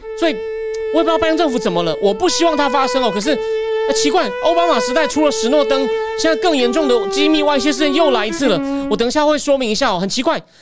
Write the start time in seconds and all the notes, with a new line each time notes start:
0.00 A4
2.25 B4
3.23 A4
4.17 B4
5.14 A4
6.59 G4
7.77 F#4
8.28 E4
8.41 D4
8.52 C#4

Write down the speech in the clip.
所以我也不知道拜登政府怎么了，我不希望它发生哦，可是，呃，奇怪，奥巴马时代出了史诺登，现在更严重的机密外泄事件又来一次了，我等一下会说明一下哦，很奇怪，